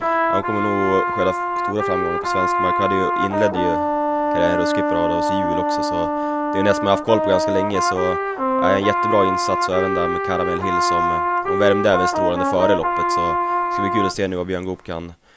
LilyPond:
\new Staff \with { instrumentName = "trombone" } { \time 4/4 \tempo 4 = 136 e'4 f'2. | g'4 f'2~ f'8 dis'8 | d'1~ | d'1 |
dis'4. f'8 g'4 c'4 | f'2 g'2 | f'2 g'4 f'8 dis'8 | cis'8 dis'8 f'2. | }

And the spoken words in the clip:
hon kommer nog skörda stora framgångar på svensk mark. Hon hade ju, inledde ju karriären ruskigt bra där hos jul också så det är en häst man har haft koll på ganska länge så ja, en jättebra insats och även där med Caramel Hill som eh, hon värmde även strålande före loppet så det ska bli kul att se nu vad Björn Goop kan,